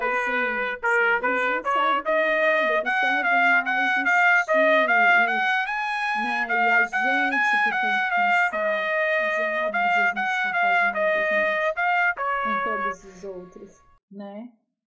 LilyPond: \new Staff \with { instrumentName = "trumpet" } { \time 4/4 \tempo 4 = 148 b'2 ais'4 b'4 | cis''4 dis''2 fis''4 | f''4 fis''4 f''4 dis''4 | f''4 fis''4 gis''2 |
f''4 fis''4 gis''4 fis''4 | f''4 dis''2. | f''4 fis''4 f''4 dis''4~ | dis''4 f''4 cis''2 | }